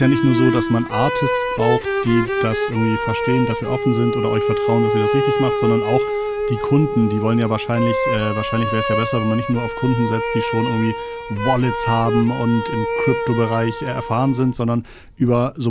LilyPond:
\new Staff \with { instrumentName = "violin" } { \time 4/4 \tempo 4 = 132 e'2 b'4. a'8 | g'8 f'8 g'8 gis'8 ais'2 | gis'1~ | gis'1~ |
gis'4 c''4 cis''2~ | cis''4 ais'2.~ | ais'4 b'8 ais'4 gis'8 ais'4~ | ais'1 | }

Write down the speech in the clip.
ja nicht nur so, dass man Artists braucht, die das irgendwie verstehen, dafür offen sind oder euch vertrauen, dass ihr das richtig macht, sondern auch die Kunden, die wollen ja wahrscheinlich, äh, wahrscheinlich wäre es ja besser, wenn man nicht nur auf Kunden setzt, die schon irgendwie Wallets haben und im Kryptobereich erfahren sind, sondern über so